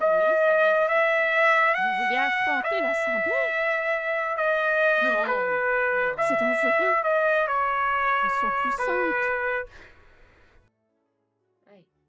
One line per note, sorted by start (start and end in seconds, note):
0.00 0.88 D#5
0.88 1.74 E5
1.74 2.62 F#5
2.63 4.36 E5
4.36 5.25 D#5
5.27 6.15 B4
6.17 7.03 E5
7.03 7.47 D#5
7.47 8.78 C#5
8.78 9.66 B4